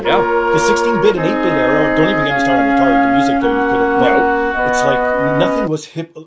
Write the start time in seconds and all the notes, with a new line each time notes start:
0.00 A#3 F4 A#4 C#5
1.13 C4 D#4 G#4 D#5
2.29 C#4 F5
3.40 A#3 F#4 F#5
4.54 B3 D#5
5.12 C#4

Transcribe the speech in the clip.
Yeah. because 16 bit and 8 bit era, or don't even get me started on Atari. The music there, you couldn't. But No. it's like nothing was hip.